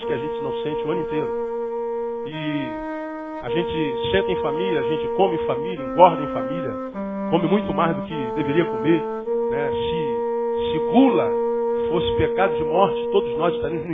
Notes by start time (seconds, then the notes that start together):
0.00 A#3
2.30 D#4
3.46 A#3
5.75 C4
6.93 G3
8.08 A3
9.23 A#3